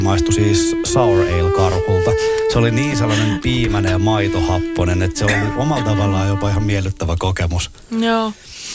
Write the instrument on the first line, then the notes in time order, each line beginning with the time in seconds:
viola
0.00 E4
0.88 F4
1.30 G4
1.73 A4
2.56 D4
3.43 E4
5.14 D4